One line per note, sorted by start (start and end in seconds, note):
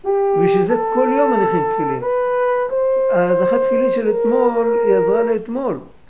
0.04 0.68 G4
0.68 2.01 A4
2.01 2.69 B4
2.69 4.04 C5
4.04 5.39 A#4